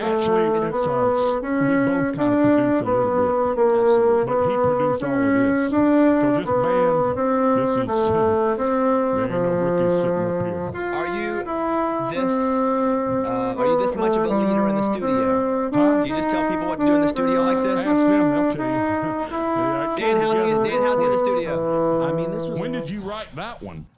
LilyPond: \new Staff \with { instrumentName = "bassoon" } { \time 4/4 \tempo 4 = 84 a4 b4 cis'4 d'4 | b4 ais4 b4 cis'4 | d'4 b4 c'4 a4 | c'4 f2 f'4 |
e'4 c'2 b8 a8 | g4 c'4 d'8 dis'4 d'8 | c'4 d'4 dis'4 e'4 | a4 b4 e2 | }